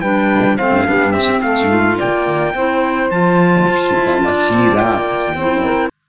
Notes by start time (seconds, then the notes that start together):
0.00 G3 D4 B4 G5
0.56 A3 C4 C5 F5
0.85 B3 D4 G4
1.11 C4 E5
1.41 A3 A4 F5
1.69 F4
1.96 A#3 D5 G5
2.54 C4 E4 C5
3.10 F3 F4 A5
3.68 F4
3.93 E4
4.22 D4 D5
4.51 C4
4.77 A#3 G5
5.34 C4 E4 C5
5.61 A#4